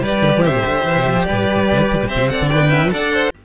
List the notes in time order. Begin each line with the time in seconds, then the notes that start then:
0.00 G3 G4 B4 D5
0.41 C3 C5 E5
0.65 D3
0.84 E3
1.06 F3
1.23 G3 B4 D5
2.07 C4 C5 E5
2.28 A4 D5 F#5
2.48 B3 B4 G5
2.68 C#4 E5
2.90 D4 A4 D5 F#5
3.14 C5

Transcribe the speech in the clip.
esté el juego, digamos, casi completo, que tenga todos los modos